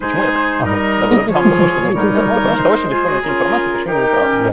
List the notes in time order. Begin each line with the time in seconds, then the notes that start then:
0.00 G#3 D#4 G#4 C5
0.64 G3 A#4 D#5
1.28 F3 F4 G#4 C#5
1.93 G3 D#4 A#4
2.56 G#3 C5
2.89 F4 G#4
3.05 F#4
3.22 C#3 F4 A#4
3.86 D#3 D#4 G4
4.20 C#4